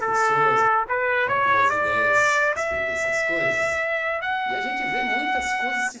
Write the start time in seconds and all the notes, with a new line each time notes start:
0.00 A4
0.88 B4
1.28 C#5
1.69 D5
2.55 E5
4.21 F#5